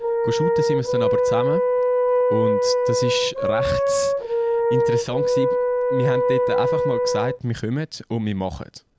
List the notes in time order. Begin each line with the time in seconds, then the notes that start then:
0.00 A#4
0.84 B4
3.35 C#5
4.21 A#4
5.08 B4